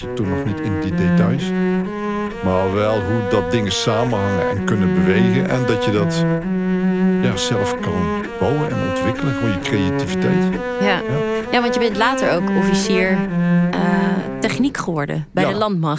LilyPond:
\new Staff \with { instrumentName = "cello" } { \time 4/4 \tempo 4 = 131 b,8 cis8 dis4 f4 fis4 | gis4 ais4 b2 | ais4 b4 fis2 | b4 e4 fis2 |
b4 gis4 ais4 c'4 | cis'4 cis4 fis4 b4 | a4 b4 c'4 g4 | a8 g8 f4 g4 c4 | }